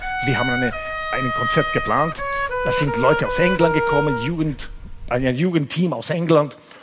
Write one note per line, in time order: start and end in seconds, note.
0.00 0.71 F#5
0.71 2.14 D#5
2.17 2.49 C#5
2.49 2.85 B4
2.86 3.22 A#4
3.24 3.58 B4
3.58 4.30 A#4